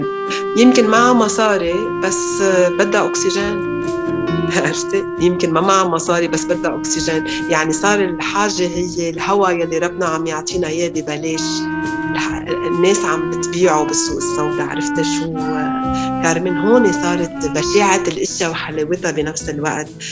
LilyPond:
\new Staff \with { instrumentName = "clarinet" } { \time 4/4 \tempo 4 = 106 g'2. f'4~ | f'1~ | f'2. dis'4~ | dis'1 |
f'1 | dis'2 f'2 | e'4 f'4 d'4 c'4~ | c'4 d'4. cis'8 f'4 | }